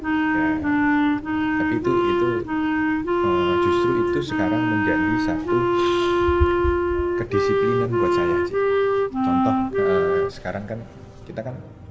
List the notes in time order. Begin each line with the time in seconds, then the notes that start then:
0.00 D#4
0.60 D4
1.21 D#4
1.81 F4
2.44 D#4
3.04 F4
4.26 D#4
5.44 F4
7.29 G4
7.88 F4
8.50 G4
9.10 C4
9.70 G4